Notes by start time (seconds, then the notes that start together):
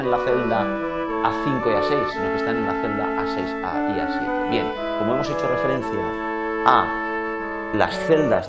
0.00 B3 F#4 B4 D5
0.26 A3
0.52 G3 E4
0.79 E3
1.07 A3 A4 C#5
1.58 D3 F#4 D5
2.10 A3 C#4 E5
3.69 D4 F#5
3.96 C#4
4.22 B3 B4
4.46 A3
4.74 G#3 E4 E5
5.25 E3 G#4 D5
5.79 A3 A4 C#5
7.38 G#3
7.90 F#3 F#4 D5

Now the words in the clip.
en la celda A5 y A6, sino que están en la celda A6 A y A7. Bien, como hemos hecho referencia a las celdas